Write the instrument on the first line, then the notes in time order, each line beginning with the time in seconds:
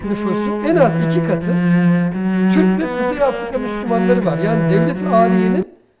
cello
0.02 G#3
0.71 E3
1.41 F3
2.14 F#3
2.80 B3
3.18 A#3
3.54 G#3
3.86 F#3
4.24 E3
4.94 F#3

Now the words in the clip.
nüfusun en az iki katı Türk ve Kuzey Afrika Müslümanları var. Yani devleti aliyenin